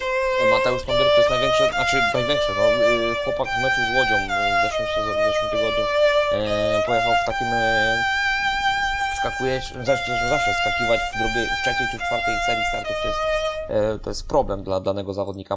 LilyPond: \new Staff \with { instrumentName = "violin" } { \time 4/4 \tempo 4 = 140 c''2 d''4 dis''4 | f''4 d''2. | g''2 f''4 dis''4~ | dis''4 d''2 dis''4 |
f''4 g''2.~ | g''2. f''4~ | f''2 g''2 | f''2 dis''2 | }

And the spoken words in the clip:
Mateusz Tonder to jest największe, znaczy największe, no, y, chłopak w meczu z Łodzią w zeszłym, w zeszłym tygodniu e, pojechał w takim wskakujesz, zresztą zawsze skakiwać w drugiej, w trzeciej czy w czwartej serii startów to jest, to jest problem dla danego zawodnika.